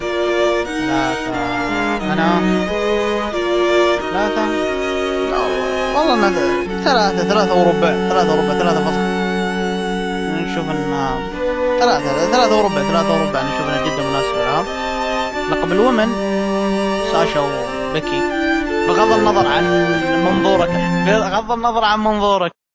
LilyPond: <<
  \new Staff \with { instrumentName = "violin" } { \time 4/4 \tempo 4 = 90 d''4 fis''4 f''4 dis''4~ | dis''4 d''4 dis''2 | gis''2 fis''2~ | fis''1~ |
fis''2 ais''2 | a''8 g''16 b''16 ais''8 a''2 ais''8~ | ais''2. a''8 g''8 | a''4 g''2 a''4 | }
  \new Staff \with { instrumentName = "violin" } { \time 4/4 ais'1 | b'4 ais'2. | dis''4 cis''8 b'8 a'2~ | a'1 |
ais'4 b'4 c''4 d''4 | dis''4 d''4 dis''4 d''4~ | d''1 | a'4 d''4 c''2 | }
  \new Staff \with { instrumentName = "viola" } { \time 4/4 f'4 dis'4 d'4 dis'4 | gis'4 f'4 fis'2~ | fis'4 f'4 cis'2~ | cis'1~ |
cis'4 d'2 g'4~ | g'2. fis'4 | g'2. f'8 e'8 | f'2 e'4 c'4 | }
  \new Staff \with { instrumentName = "cello" } { \time 4/4 ais4 dis'4 ais8 gis8 fis4 | gis4 ais4 dis'4 cis'4 | c'4 cis'4 fis2~ | fis1~ |
fis4 b4 a4 g4 | c'4 ais4 c'4 d'4 | g4. a8 ais8 c'8 d'4~ | d'8 c'8 ais4 c'4 f4 | }
>>